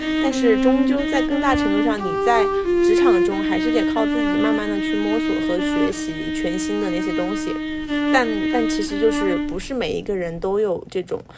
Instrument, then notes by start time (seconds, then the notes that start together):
viola
0.00 D#4
0.30 C4
0.98 D#4
1.29 D4
1.99 G4
2.64 F4
3.29 D#4
3.95 D4
4.61 D#4
5.57 D4
5.92 D#4
7.88 D4
8.21 D#4
8.90 D4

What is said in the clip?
但是终究在更大程度上，你在职场中还是得靠自己慢慢的去摸索和学习全新的那些东西。但但其实就是不是每一个人都有这种